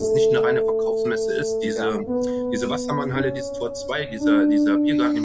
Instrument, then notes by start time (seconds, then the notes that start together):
tuba
0.00 A3
2.07 B3
3.15 C#4
4.20 D4